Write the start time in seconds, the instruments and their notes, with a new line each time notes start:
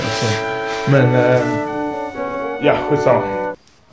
0.00 tuba C#4, trombone E4, horn A4, trumpet G5
0.94 trombone D4, tuba D4, trumpet F#5
1.41 trumpet E5
1.66 trumpet F#5
1.90 tuba C#4
2.13 tuba B3, trombone C#4, horn C#5
2.40 tuba A#3
2.61 tuba B3, trombone D4, horn F#4
2.85 tuba A3
3.08 tuba G3, horn B4
3.32 tuba F#3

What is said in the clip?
Alltså. Men, eh, ja skitsamma.